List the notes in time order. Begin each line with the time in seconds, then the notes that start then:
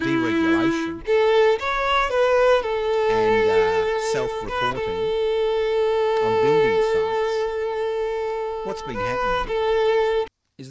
0.00 E4
1.06 A4
1.59 C#5
2.09 B4
2.62 A4
4.48 B4
4.75 A4
8.94 B4
9.47 A4